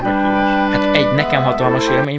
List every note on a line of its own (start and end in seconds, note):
0.00 1.14 G3
0.00 1.14 D4
0.00 1.58 B4
0.00 0.69 G5
0.72 1.16 D5
1.14 1.60 G#3
1.14 1.61 B3
1.14 1.61 E5
1.58 2.05 A3
1.58 2.05 E4
1.58 1.81 A4
1.58 2.05 C5
1.85 2.05 G4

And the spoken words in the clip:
meghívást. Hát egy, nekem hatalmas élmény